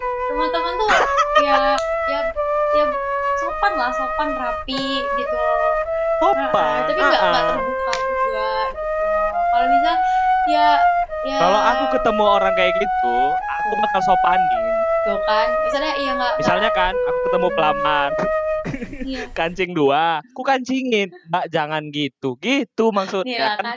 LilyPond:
\new Staff \with { instrumentName = "flute" } { \time 4/4 \tempo 4 = 103 b'4. cis''8 d''4 e''4 | d''4 cis''4 dis''2 | cis''4 dis''4 e''4 dis''4~ | dis''4 c''2 dis''4 |
f''4 fis''4 f''4 dis''4~ | dis''4 e''4 fis''4 gis''4 | fis''4 e''4 dis''4 cis''4 | dis''4 b'4 cis''4 dis''4 | }